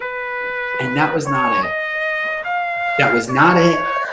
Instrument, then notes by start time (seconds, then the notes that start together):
trumpet
0.00 B4
1.25 C#5
1.62 D#5
2.44 F5
3.28 C#5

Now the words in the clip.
And that was not it. That was not it.